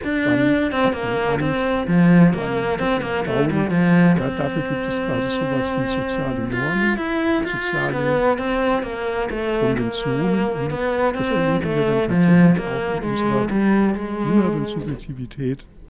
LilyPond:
\new Staff \with { instrumentName = "cello" } { \time 4/4 \tempo 4 = 129 d'4. c'8 ais4 c'4 | f4 ais4 c'8 ais8 a8 g8 | f4 c'2.~ | c'2 f'4 e'4 |
f'4 b4 c'4 ais4 | a4 ais2 b4 | c'4 a4 f4 ais4 | gis4 g4 gis2 | }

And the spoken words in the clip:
wann hat man Angst, wann wird man traurig. Ja, dafür gibt es quasi sowas wie soziale Normen, soziale Konventionen und das erleben wir dann tatsächlich auch in unserer inneren Subjektivität